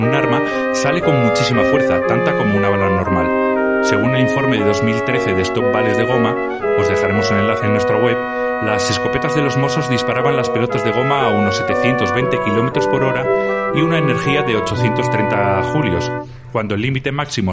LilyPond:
<<
  \new Staff \with { instrumentName = "trumpet" } { \time 4/4 \tempo 4 = 118 dis''2 f''4 dis''8 d''16 dis''16 | d''2 c''4 ais'4 | dis''4 e''2 dis''4~ | dis''8 e''16 fis''16 e''2 dis''4~ |
dis''1~ | dis''4 e''4 fis''4 d''4 | cis''4 b'4 e''4 cis''4~ | cis''4 b'2. | }
  \new Staff \with { instrumentName = "horn" } { \time 4/4 ais'4 c''4 d''4 c''4~ | c''4 b'4 g'2 | gis'2 fis'2~ | fis'4 b'4 cis''4 b'4~ |
b'1~ | b'2 cis''4. b'8~ | b'8 ais'8 b'2. | ais'4 fis'2. | }
  \new Staff \with { instrumentName = "trombone" } { \time 4/4 g'2 gis'4 g'4 | gis'4 g'8 f'8 dis'2~ | dis'4 cis'2 b4 | cis'4 gis'4 fis'2~ |
fis'1~ | fis'4 gis'4 fis'2 | e'4 d'8 dis'8 e'8 g'4. | fis'8 e'8 d'2. | }
  \new Staff \with { instrumentName = "tuba" } { \time 4/4 dis'8 d'8 c'4 b4 c'4 | f4 g4 c'2~ | c'4 cis'4 ais4 b4 | ais4 gis4 ais4 b4~ |
b1 | ais4 gis4 ais4 b4 | fis4 g8 fis8 g4 e4 | fis4 b,2. | }
>>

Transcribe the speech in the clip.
un arma sale con muchísima fuerza, tanta como una bala normal. Según el informe de 2013 de Stop Vales de Goma, os dejaremos un enlace en nuestra web, las escopetas de los Mossos disparaban las pelotas de goma a unos 720 kilómetros por hora y una energía de 830 julios, cuando el límite máximo,